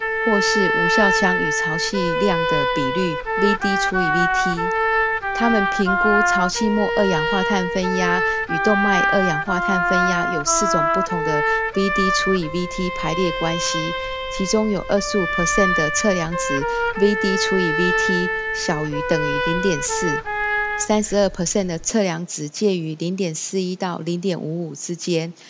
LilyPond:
\new Staff \with { instrumentName = "oboe" } { \time 4/4 \tempo 4 = 92 a'2. b'4~ | b'4 a'8 g'8 fis'4 a'4 | g'4 f'4 ais'2 | a'4 g'4. f'4. |
e'4 a'4 d''4 c''4~ | c''2. d''4~ | d''4 c''8 ais'8 a'2~ | a'4 b'4. a'8 gis'4 | }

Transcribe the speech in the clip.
或是无效腔与潮气量的比率 （Vd 除以 Vt）。他们评估潮气末二氧化碳分压与动脉二氧化碳分压有四种不同的 Vd 除以 Vt 排列关系，其中有二十五 percent 的测量值 Vd 除以 Vt 小于等于零点四，三十二 percent 的测量值介于零点四一到零点五五之间，